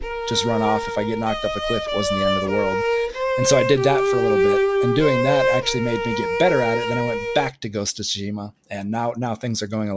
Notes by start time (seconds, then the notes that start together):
0.02 A#4
1.26 D#5
1.88 D5
2.47 A#4
3.14 C5
3.75 G4
4.99 C5
5.61 A#4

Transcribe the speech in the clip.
just run off if I get knocked off a cliff. It wasn't the end of the world. And so I did that for a little bit. And doing that actually made me get better at it. Then I went back to Ghost of Tsushima and now now things are going a